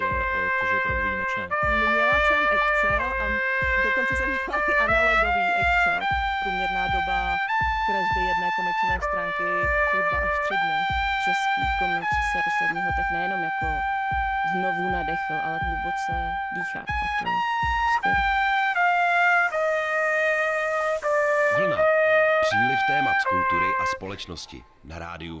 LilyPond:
\new Staff \with { instrumentName = "trumpet" } { \time 4/4 \tempo 4 = 80 c''2 d''2 | c''2 d''8 e''8 f''4 | g''2 a''2 | d''2 g''2 |
gis''4 g''2.~ | g''2~ g''8 gis''8 ais''4 | g''4 f''4 dis''2 | d''4 dis''4 g''4 c''4 | }